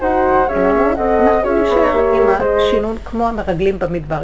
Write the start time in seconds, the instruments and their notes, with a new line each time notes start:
0.00 bassoon D#4, horn F#4, flute C5 F#5
0.47 bassoon C#4, horn G#4, flute C#5 E5
0.95 bassoon C4, horn A4, flute D#5 F#5
1.42 bassoon C#4, horn G#4, flute C#5 E5
1.68 bassoon B3
1.91 bassoon A#3, horn G4
2.37 bassoon G#3, horn G#4, flute C5 D#5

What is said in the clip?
הם אמרו, אנחנו נשאר עם השינון כמו המרגלים במדבר.